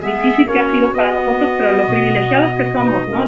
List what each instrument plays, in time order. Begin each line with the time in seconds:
0.00 tuba G#3, clarinet B3, viola G#4, trumpet E5
0.46 tuba A#3, clarinet C#4, viola F#4, trumpet C#5
0.93 tuba B3, clarinet B3, trumpet D#5
1.87 tuba B2
2.82 tuba B3, clarinet D#4
3.07 tuba A#3, clarinet C#4